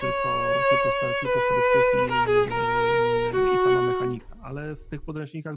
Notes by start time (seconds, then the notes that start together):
0.00 C#5
1.24 B4
2.09 A#4
2.26 G#4
2.50 A#4
3.32 F#4